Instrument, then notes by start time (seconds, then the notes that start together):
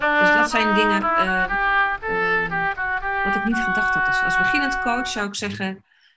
oboe
0.00 D4
0.50 D#4
1.01 E4
1.25 F#4
1.47 G4
2.02 A4
2.50 G4
2.76 F#4
3.00 G4
3.50 F#4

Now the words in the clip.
dus dat zijn dingen uh, wat ik niet gedacht had. Als, als beginnend coach zou ik zeggen,